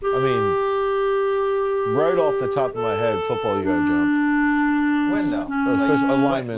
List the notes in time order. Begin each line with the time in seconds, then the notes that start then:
0.02 G4
2.73 A4
3.63 D4
5.46 C#4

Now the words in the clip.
I mean, right off the top of my head, football you got to jump. When no, Especially a lineman.